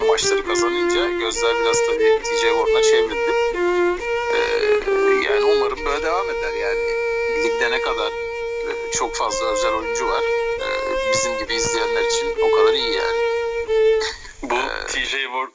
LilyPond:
\new Staff \with { instrumentName = "violin" } { \time 4/4 \tempo 4 = 136 a'8 g'8 f'2 ais'4~ | ais'8 a'8 ais'4 a'4 ais'4 | f'4 ais'4. gis'8 g'4 | gis'4 ais'2.~ |
ais'1~ | ais'4 c''4~ c''16 ais'4.~ ais'16 | c''2 ais'2 | a'4 ais'2 a'4 | }